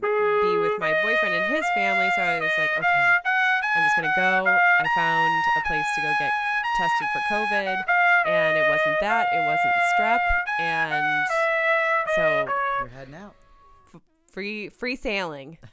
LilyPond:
\new Staff \with { instrumentName = "trumpet" } { \time 4/4 \tempo 4 = 149 gis'2 dis''2 | f''2 dis''4 f''4 | fis''4 gis''4 fis''4 f''4 | ais''2 gis''2~ |
gis''8 ais''4 gis''4. fis''8 f''8~ | f''8 dis''2 f''4.~ | f''2 gis''4 fis''4 | e''2 dis''4 cis''4 | }